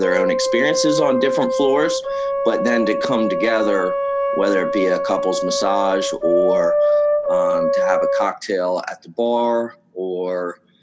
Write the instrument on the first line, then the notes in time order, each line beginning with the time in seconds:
horn
0.00 C5
2.03 C#5
6.21 D5
7.24 C#5